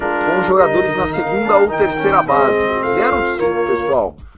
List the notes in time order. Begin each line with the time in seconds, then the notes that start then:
0.00 G#3 D4 F4 A#4
0.54 G3 D#4 A#4 D#5
0.85 D#3
1.12 A#3 F5
1.44 D4
1.68 D#3 D#4 G5
1.97 C#4
2.27 G#3 C4 G#4 D#5
2.68 F#4
2.82 A3 F4 F5
3.36 A#3 C#5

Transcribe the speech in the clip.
com jogadores na segunda ou terceira base. 0 de 5, pessoal.